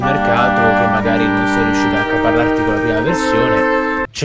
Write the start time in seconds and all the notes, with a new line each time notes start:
0.00 G3 A#3 D4 G4
0.99 D4 G4 A#4
2.03 D#3 D#4
3.05 C4 A4 C5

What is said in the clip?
mercato che magari non sei riuscito a accaparrarti con la prima versione, ce